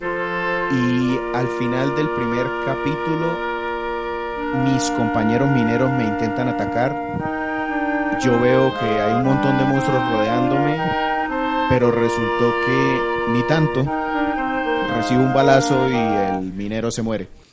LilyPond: <<
  \new Staff \with { instrumentName = "flute" } { \time 4/4 \tempo 4 = 117 c''2 d''2~ | d''1~ | d''8. f''2.~ f''16~ | f''2 g''2~ |
g''4 f''4 g''2 | f''4 g''4 a''4 ais''4~ | ais''2. g''4~ | g''4 f''2 g''4 | }
  \new Staff \with { instrumentName = "oboe" } { \time 4/4 a'2 ais'2~ | ais'1~ | ais'1~ | ais'1 |
c''2 b'4 c''4~ | c''8 ais'4. c''4 d''4~ | d''2. ais'4 | c''2 ais'2 | }
  \new Staff \with { instrumentName = "clarinet" } { \time 4/4 f'1~ | f'1~ | f'8 d'2.~ d'8~ | d'2 dis'2~ |
dis'4 gis'4 d'4 dis'4 | f'4 dis'2 f'4~ | f'2. dis'4~ | dis'2 d'4 ais4 | }
  \new Staff \with { instrumentName = "bassoon" } { \time 4/4 f2 ais2~ | ais1~ | ais1~ | ais2 dis'4 d'4 |
c'8 ais8 gis4 g4 c'4 | d'4 dis'4 c'4 ais4~ | ais2. dis'8 d'8 | c'8 ais8 gis4 ais4 dis4 | }
>>